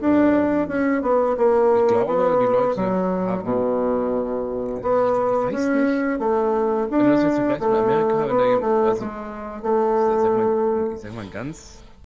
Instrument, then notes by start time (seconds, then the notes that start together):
bassoon
0.00 D4
0.68 C#4
1.02 B3
1.37 A#3
2.06 B3
2.76 F#3
3.43 B2
4.82 B3
5.51 C#4
6.19 A3
6.90 D4
7.59 A3
8.28 B3
8.60 A3
8.99 G#3
9.62 A3